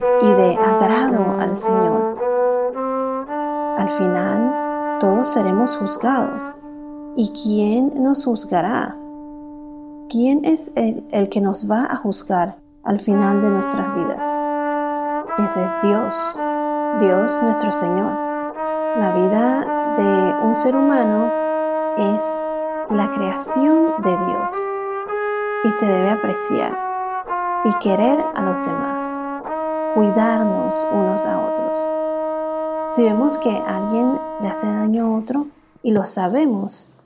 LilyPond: \new Staff \with { instrumentName = "trombone" } { \time 4/4 \tempo 4 = 55 b8 a8 g8 a8 b8 c'8 d'4~ | d'4. cis'8 d'2~ | d'1 | cis'4 d'4 e'4 d'4~ |
d'4 dis'4 d'4 dis'4~ | dis'4 cis'8 dis'8 f'8 g'8 gis'4~ | gis'8 fis'8 f'8 dis'8 cis'4 dis'4~ | dis'1 | }